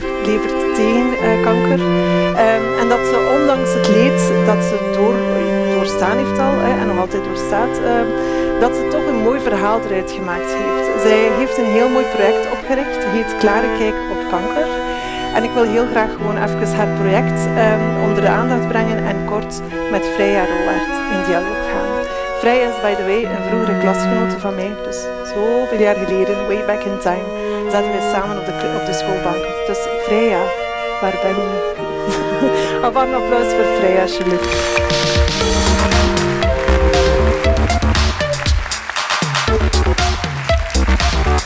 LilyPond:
<<
  \new Staff \with { instrumentName = "violin" } { \time 4/4 \tempo 4 = 51 c''4. d''8 e''4 d''4~ | d''2 c''2~ | c''8. e''4 fis''4 g''4 fis''16~ | fis''4.~ fis''16 e''2~ e''16~ |
e''8. gis''2 fis''4 e''16~ | e''8. dis''2~ dis''8. f''8 | fis''4 f''2 dis''4 | f''4 d''4 dis''4 c''4 | }
  \new Staff \with { instrumentName = "violin" } { \time 4/4 g'4 a'8 b'8 c''2~ | c''4 b'4 g'2~ | g'8. c''2 b'4~ b'16~ | b'4~ b'16 a'8 g'2~ g'16~ |
g'8. b'4 cis''2 ais'16~ | ais'8. b'2.~ b'16 | dis''4. d''16 c''16 d''4 ais'4 | c''4 ais'2. | }
  \new Staff \with { instrumentName = "viola" } { \time 4/4 e'4 f'4 g'4 a'4 | g'4. f'8 e'2~ | e'8. g'4 a'4 dis'8 e'8.~ | e'8. dis'4 b2~ b16~ |
b8. e'2 fis'4~ fis'16~ | fis'2. gis'4 | ais'2~ ais'8 gis'8 g'4 | f'2 dis'8 f'8 g'4 | }
  \new Staff \with { instrumentName = "cello" } { \time 4/4 c'4 f4 c4 f4 | g4 g,4 c2~ | c8. c'8 b8 a4 b8 a8 b16~ | b8. b,4 e2~ e16~ |
e8. e'8 dis'8 cis'8 b8 ais4 fis16~ | fis8. b2~ b16 gis4 | dis4 ais2 dis4 | a4 ais4 g4 dis4 | }
>>